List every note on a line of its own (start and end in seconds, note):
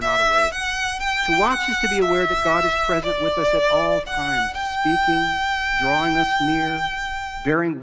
0.01 0.52 E5
0.52 0.99 F#5
0.99 1.50 G5
1.50 2.00 F#5
2.01 3.02 E5
3.03 4.04 D5
4.06 4.54 F#5
4.54 7.54 G5